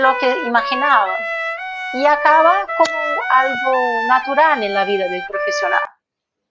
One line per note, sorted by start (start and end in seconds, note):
0.01 0.55 B4
0.56 1.05 C#5
1.05 1.57 E5
1.57 2.10 F#5
2.12 2.65 D5
2.67 3.20 E5
3.20 3.73 F#5
3.73 4.22 A5
4.22 5.29 G5
5.32 5.85 D5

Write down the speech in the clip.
lo que imaginaba y acaba como algo natural en la vida del profesional.